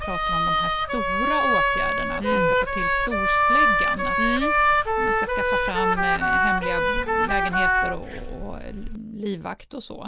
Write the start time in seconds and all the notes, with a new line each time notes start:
0.00 D#5
0.88 C#5
2.23 B4
2.65 C#5
3.10 D5
3.97 C#5
4.40 D5
4.85 A4
5.27 B4
5.74 A4
5.96 G4
6.19 F#4
6.61 B4
7.06 A4
7.28 G4
7.51 F#4